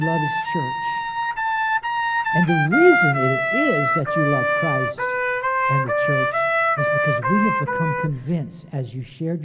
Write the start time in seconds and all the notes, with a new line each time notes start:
0.00 A5
0.44 A#5
1.36 A5
1.82 A#5
2.24 A5
2.47 G5
2.71 F5
3.14 E5
4.05 D5
4.98 B4
5.41 C5
5.87 D5
6.32 E5
6.76 D5
7.22 C5
7.66 B4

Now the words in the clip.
love His church. And the reason it is that you love Christ and the church is because we have become convinced as you shared